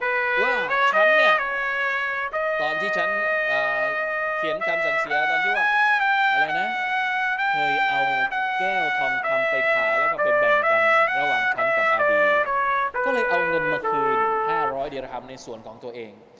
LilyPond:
\new Staff \with { instrumentName = "trumpet" } { \time 4/4 \tempo 4 = 130 b'4. cis''8 dis''4 cis''4~ | cis''4 dis''2.~ | dis''2 e''4 fis''4 | gis''4 g''4 fis''2 |
g''2 fis''2 | e''2 d''4 e''4 | fis''4 e''4 d''4 cis''4 | b'2 a'2 | }